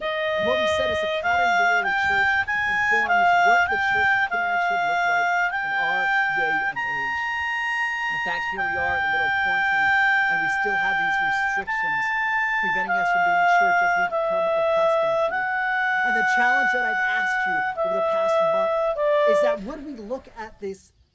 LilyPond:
\new Staff \with { instrumentName = "clarinet" } { \time 4/4 \tempo 4 = 98 dis''2 f''4 g''4 | gis''4 f''4 g''4 f''4~ | f''4 g''2 ais''4~ | ais''2 g''2~ |
g''2. a''4~ | a''4 f''2 e''4~ | e''4 fis''2.~ | fis''4 e''2 d''4 | }